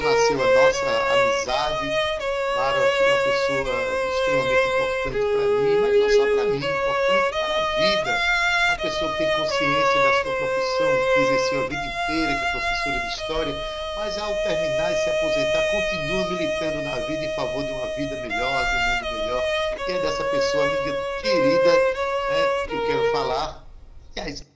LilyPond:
\new Staff \with { instrumentName = "violin" } { \time 4/4 \tempo 4 = 82 ais'8 c''8 cis''4 dis''4 cis''4~ | cis''4 c''2 gis'4~ | gis'4 cis''4 dis''4 f''4 | dis''4 cis''4 c''2 |
f''2 dis''2~ | dis''1~ | dis''4 f''4 dis''4 cis''4~ | cis''4 c''4 cis''4 ais'4 | }